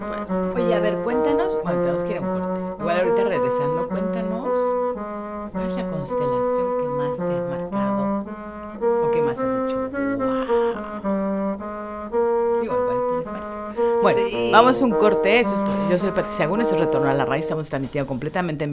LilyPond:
\new Staff \with { instrumentName = "bassoon" } { \time 4/4 \tempo 4 = 109 gis8 fis8 f4 dis4 f4 | fis4 gis8 ais8 b4 fis4 | b4 gis4 fis4 b4~ | b4 f4 g4 gis4 |
ais4 c'4 cis'8 c'8 ais8 gis8 | g4 gis4 ais4 b4 | gis4 ais4 ais,4 dis4 | g4 gis4 dis2 | }